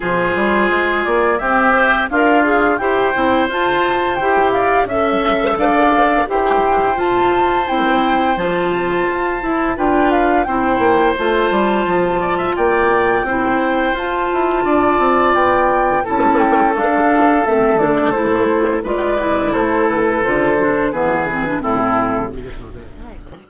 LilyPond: <<
  \new Staff \with { instrumentName = "flute" } { \time 4/4 \tempo 4 = 86 c''4. d''8 e''4 f''4 | g''4 a''4 g''8 f''8 e''4 | f''4 g''4 a''4 g''4 | a''2 g''8 f''8 g''4 |
a''2 g''2 | a''2 g''4 a''8 g''8 | f''4 e''8 d''8 c''4 d''4 | c''8 b'8 c''4 b'4 a'4 | }
  \new Staff \with { instrumentName = "oboe" } { \time 4/4 gis'2 g'4 f'4 | c''2~ c''8 d''8 e''4 | d''4 c''2.~ | c''2 b'4 c''4~ |
c''4. d''16 e''16 d''4 c''4~ | c''4 d''2 a'4~ | a'2. b'4 | a'2 gis'4 e'4 | }
  \new Staff \with { instrumentName = "clarinet" } { \time 4/4 f'2 c'8 c''8 ais'8 gis'8 | g'8 e'8 f'4 g'4 a'4~ | a'4 g'4 f'4 e'4 | f'4. e'8 f'4 e'4 |
f'2. e'4 | f'2. e'4 | d'4 c'8 d'8 e'4 f'8 e'8~ | e'4 f'8 d'8 b8 c'16 d'16 c'4 | }
  \new Staff \with { instrumentName = "bassoon" } { \time 4/4 f8 g8 gis8 ais8 c'4 d'4 | e'8 c'8 f'4 e'4 cis'4 | d'4 e'4 f'4 c'4 | f4 f'8 e'8 d'4 c'8 ais8 |
a8 g8 f4 ais4 c'4 | f'8 e'8 d'8 c'8 b4 cis'4 | d'4 a2 gis4 | a4 d4 e4 a,4 | }
>>